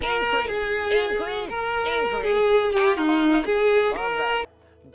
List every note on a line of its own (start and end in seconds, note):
0.01 0.47 A#4
0.47 1.46 G#4
1.49 2.23 A#4
2.23 2.72 G#4
2.72 2.97 G4
2.97 3.45 D#4
3.45 3.95 G#4
3.96 4.45 A#4